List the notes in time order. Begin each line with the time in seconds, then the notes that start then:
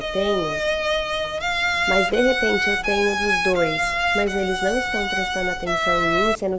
0.00 D#5
1.40 F5
2.13 F#5
2.83 G#5
3.55 F5
4.27 F#5
5.66 E5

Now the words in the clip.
tenho, mas de repente eu tenho dos dois, mas eles não estão prestando atenção em mim, sendo